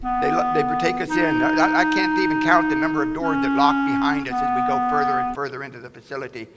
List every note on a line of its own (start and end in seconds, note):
0.02 1.06 B3
1.06 3.19 D#4
3.19 4.27 C#4
4.29 5.35 B3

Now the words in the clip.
they, they take us in. I, I can't even count the number of doors that lock behind us as we go further and further into the facility.